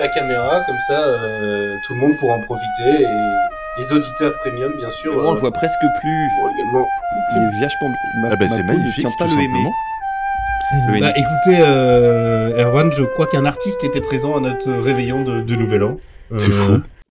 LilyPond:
\new Staff \with { instrumentName = "flute" } { \time 4/4 \tempo 4 = 120 f''4 g''4 gis''2~ | gis''4 fis''4 f''4 dis''4~ | dis''2. f''4 | g''4 gis''8 g''8 f''4 g''4~ |
g''2 a''2 | g''2 f''4 g''8 f''8 | e''4 d''4 c''4 b'4 | a'4 g'2 fis'4 | }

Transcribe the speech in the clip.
la caméra, comme ça, euh, tout le monde pourra en profiter. Et les auditeurs premium, bien sûr, Moi, on euh, le voit presque plus. également Il est vachement. ma- Ah bah ma c'est peau ne magnifique, tient pas tout le simplement. Bah, écoutez, euh, Erwan, je crois qu'un artiste était présent à notre réveillon de, de Nouvel An. C'est fou.